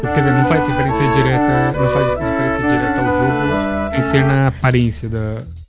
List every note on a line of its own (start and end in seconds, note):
0.00 0.87 D4
0.00 0.21 D4
0.00 0.44 A4
0.00 0.67 F#5
0.21 0.40 C#4
0.40 0.84 B3
0.40 0.87 B4
0.68 0.88 G5
0.86 1.29 A3
0.86 1.30 E4
0.86 1.30 C#5
0.86 1.29 A5
1.29 1.74 D4
1.29 1.51 D4
1.29 1.73 A4
1.29 1.72 F#5
1.51 1.72 E4
1.73 2.18 B3
1.73 2.16 F#4
1.73 2.16 B4
1.73 2.15 D5
2.15 2.61 C#4
2.15 2.59 E4
2.15 3.03 A4
2.15 2.59 E5
2.60 3.89 D4
2.60 2.80 D4
2.60 3.46 F#5
2.80 3.01 C#4
3.03 3.26 B3
3.03 3.90 B4
3.27 3.48 A3
3.46 3.91 G3
3.46 4.33 E5
3.89 4.34 A3
3.89 4.33 C#4
3.89 4.13 A4
4.15 4.37 G4